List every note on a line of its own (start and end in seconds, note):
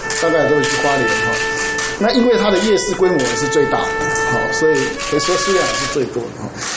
0.02 2.00 A4
2.00 3.00 B4
3.01 4.95 A4
4.95 5.95 C#5